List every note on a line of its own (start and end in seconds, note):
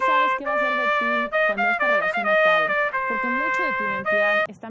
0.00 0.43 C5
0.45 1.31 D5
1.31 1.54 D#5
1.57 1.79 F5
1.79 2.01 D5
2.01 2.12 D#5
2.13 2.24 F5
2.24 2.68 D#5
2.68 2.90 D5
2.92 4.04 C5
4.04 4.46 D#5